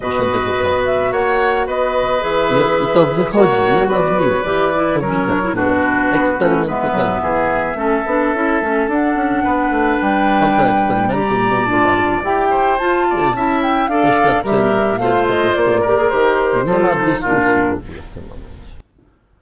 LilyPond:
<<
  \new Staff \with { instrumentName = "flute" } { \time 4/4 \tempo 4 = 108 dis''4. e''8 fis''4 dis''4 | e''2 fis''4 d''8 cis''8 | d''4 cis''4 b'2 | e''1 |
fis''2 g''2 | ais''4 a''4 g''4 a''4~ | a''8 g''8 f''4 e''4 f''8 dis''8 | d''4 c''2 ais'4 | }
  \new Staff \with { instrumentName = "oboe" } { \time 4/4 b'2 cis''4 b'4~ | b'2 cis''4 b'4~ | b'4 ais'4 fis'2 | b'4 gis'4 a'2~ |
a'4 b'2. | d''2~ d''8 c''4 d''8 | e''4 d''4 ais'4 c''4~ | c''8 ais'4. a'4 f'4 | }
  \new Staff \with { instrumentName = "clarinet" } { \time 4/4 fis'1 | gis'2 fis'2 | g'8 e'8 cis'8 d'16 e'16 d'4. cis'8 | b2 cis'8 d'8 e'8 cis'8 |
d'1 | g'4 f'4 g'4 f'4 | e'4 a'4 g'4 f'4~ | f'8 g'16 gis'16 g'4 f'8 dis'8 d'4 | }
  \new Staff \with { instrumentName = "bassoon" } { \time 4/4 b,4 b4 ais4 b4 | e2 ais4 b4 | e4 fis4 b,4 b8 a8 | gis8 fis8 e4 a8 b8 cis'8 a8 |
d'8 cis'8 b8 a8 g2~ | g4 d'4 e'4 f'4 | cis'4 d'4 g4 a4 | ais4 dis4 f4 ais,4 | }
>>